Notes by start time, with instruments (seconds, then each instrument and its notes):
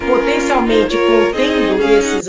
0.00 cello A#3, viola C#4, violin F4 A#4
0.66 viola D#4, violin C5
0.89 viola F4, violin A#4 C#5
1.32 cello C4, viola D#4, violin G#4 D#5
1.78 cello C#4, viola C#4, violin F5
1.98 viola D#4, violin F#5